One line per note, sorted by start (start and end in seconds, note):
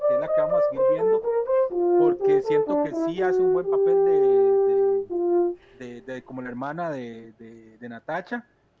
0.00 0.24 D5
0.26 0.50 D#5
0.50 0.74 D5
0.75 0.98 C5
0.98 1.22 A4
1.24 1.46 A#4
1.46 1.70 C5
1.70 2.18 F4
2.20 2.44 G4
2.44 2.67 A4
2.67 2.91 D4
2.91 3.15 E4
3.16 3.63 F#4
3.63 5.07 G4
5.09 5.57 F4